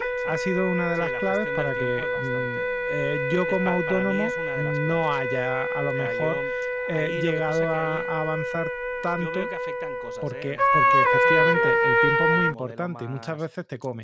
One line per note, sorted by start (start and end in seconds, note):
0.00 10.57 B4
10.57 11.05 C#5
11.05 11.54 B4
11.54 12.52 A#4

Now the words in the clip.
ha sido una de las claves para que mm, eh, yo como autónomo no haya a lo mejor eh, llegado a, avanzar yo veo que afectan cosas. Porque, ¿eh? este, porque este efectivamente el tiempo es muy importante y muchas veces te come.